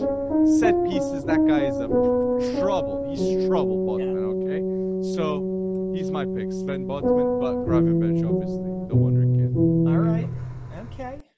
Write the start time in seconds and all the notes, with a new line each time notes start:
0.00 C#4
0.30 D#4
0.63 F4
0.91 C#4
1.28 D#4
1.56 C#4
1.90 B3
2.53 C#4
3.17 F#3
7.02 B3
7.66 E3
8.27 F#3
8.92 B2
9.55 E3